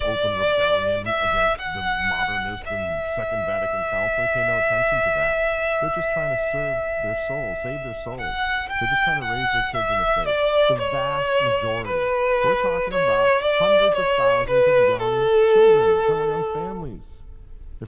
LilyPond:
\new Staff \with { instrumentName = "violin" } { \time 4/4 \tempo 4 = 114 d''2 e''4 fis''4~ | fis''4 e''2.~ | e''1~ | e''2.~ e''8 fis''8~ |
fis''8 g''4 fis''4 e''4 d''8~ | d''8 cis''2 b'4.~ | b'8 cis''4 d''4 cis''4 b'8~ | b'8 a'2.~ a'8 | }